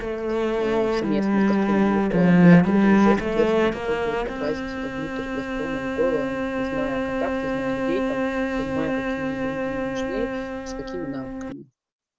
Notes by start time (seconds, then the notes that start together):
0.00 A3
1.03 G3
2.12 F3
2.64 G3
3.19 A3
3.73 A#3
4.28 C4